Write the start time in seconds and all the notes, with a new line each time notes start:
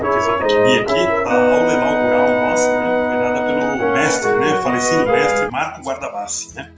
0.00 C#4 E4 G#4 C#5
0.22 A#4
0.39 G#3 D#4 C5 D#5
0.85 C#4 E4 G#4 E5
1.09 A#4
1.25 B3 D#4 B4 F#5
3.79 A#3 C#4 C#5
4.04 B4
4.21 G#3 F#4 A#4
4.43 F#3
4.63 B3 B4 D#5
5.06 A#3 G#4 F5
5.28 G#3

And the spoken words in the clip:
Fisotecnia aqui, a aula inaugural nossa, né? Foi dada pelo mestre, né? Falecido mestre Marco Guardabassi, né?